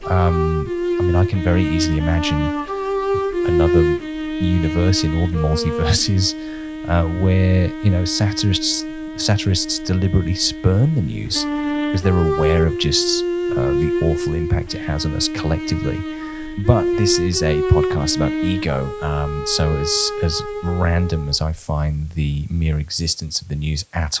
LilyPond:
\new Staff \with { instrumentName = "viola" } { \time 4/4 \tempo 4 = 90 g'4 f'4 dis'4 d'4 | g'4 f'4 dis'2 | ais4 dis'2.~ | dis'1~ |
dis'4 d'4 g'4 f'4~ | f'2 dis'2~ | dis'4 f'4 fis'4 dis'4 | gis'1 | }